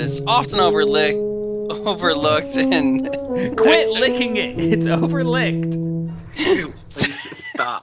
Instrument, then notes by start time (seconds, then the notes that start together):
tuba
0.00 C#3
0.52 G#3
2.02 C#4
2.53 C4
3.03 C#4
3.28 B3
3.56 A3
4.04 B3
4.56 E3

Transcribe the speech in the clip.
is often overlooked, overlooked, and Quit licking it. It's overlicked. Please stop.